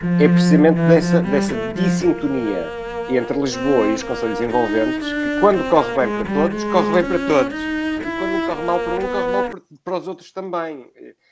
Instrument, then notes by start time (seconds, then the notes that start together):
cello
0.02 F3
0.75 E3
1.01 F3
1.24 G3
1.51 A3
1.75 F3
2.02 A#3
3.52 C4
3.99 A#3
4.50 D#4
5.00 D4
5.54 C4
5.75 A#3
6.00 G#3
6.27 G3
6.51 G#3
7.00 C#4
7.50 D#4
8.03 E4
8.51 A#3
9.01 B3